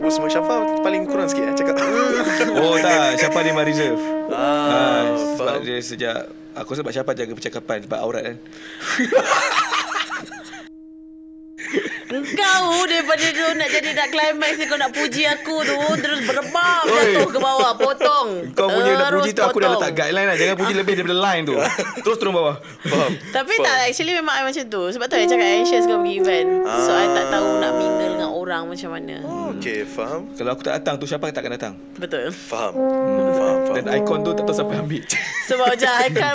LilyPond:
\new Staff \with { instrumentName = "horn" } { \time 4/4 \tempo 4 = 55 dis'4 cis'4 dis'2 | d'4 dis'2.~ | dis'1~ | dis'1~ |
dis'1~ | dis'2. f'4 | fis'8 f'8 dis'4 cis'2~ | cis'2 c'4 gis4 | }